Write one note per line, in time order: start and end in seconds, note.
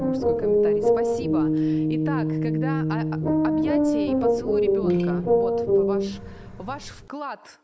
0.00 0.20 C4
0.21 0.40 A#3
0.40 0.81 G#3
0.82 1.20 A#3
1.20 3.22 D#3
3.25 3.65 D#4
3.67 4.07 D4
4.07 4.21 C4
4.21 4.41 A#3
4.46 4.64 G#3
4.64 4.82 G3
4.82 5.23 F3
5.26 5.66 A#3
5.67 6.07 G3